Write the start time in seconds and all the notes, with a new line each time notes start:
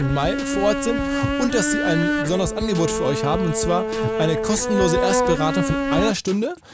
0.00 C#4
1.50 D4
2.27 A3
4.59 B3
5.35 C#4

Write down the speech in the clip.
Mai vor Ort sind und dass sie ein besonderes Angebot für euch haben, und zwar eine kostenlose Erstberatung von einer Stunde Stunde